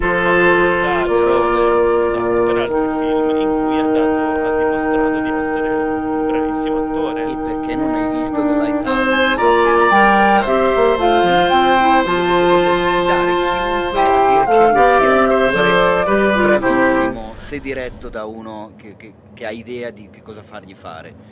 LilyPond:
<<
  \new Staff \with { instrumentName = "flute" } { \time 4/4 \tempo 4 = 112 c''2 d''2~ | d''4 g''2.~ | g''1~ | g''1~ |
g''4 gis''8 ais''8 gis''16 ais''16 g''4 e''8~ | e''8 f''4 g''4 a''4.~ | a''2 g''4 f''4 | e''4 d''2 c''4 | }
  \new Staff \with { instrumentName = "oboe" } { \time 4/4 a'2 ais'2~ | ais'1~ | ais'1~ | ais'1~ |
ais'8 c''4 d''2 c''8~ | c''1~ | c''2.~ c''8 d''8~ | d''8 c''4. b'4 g'4 | }
  \new Staff \with { instrumentName = "clarinet" } { \time 4/4 f'1~ | f'4 dis'2.~ | dis'1~ | dis'1~ |
dis'4. f'4 ais'4 g'8~ | g'8 f'4. e'8 f'4.~ | f'2 g'4 a'8 g'8~ | g'4 a'4 g'8 f'8 e'4 | }
  \new Staff \with { instrumentName = "bassoon" } { \time 4/4 f2 ais2 | ais,4 dis2.~ | dis1~ | dis2~ dis8 dis'4 d'8~ |
d'8 c'4 ais4 g4 c'8 | ais8 a8 f8 c'4 f4.~ | f4 f'4 e'4 a8 b8 | c'4 f4 g4 c4 | }
>>